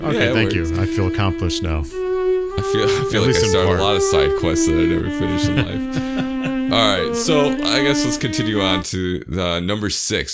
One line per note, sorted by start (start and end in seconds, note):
0.00 1.90 E4
1.91 2.50 F#4
2.50 3.13 G4
3.15 3.77 A4
3.77 4.40 G4
4.40 5.03 E4
5.03 5.66 D4
5.70 6.95 C4
6.95 7.25 A#3
7.25 7.56 C4
7.56 8.19 D4
8.21 8.52 D#4
8.53 8.83 D4